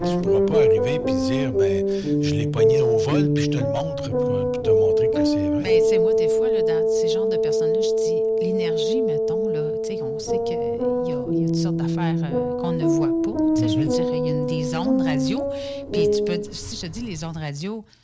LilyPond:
\new Staff \with { instrumentName = "tuba" } { \time 4/4 \tempo 4 = 117 f8 g8 a8 b8 c'4 g4 | d4 a4 d4 cis'4 | b4 a4 d'4 a4~ | a1~ |
a1 | ais4 b4 e2 | b4 e'4 dis'4 b4~ | b4 c'4 cis'4 gis4 | }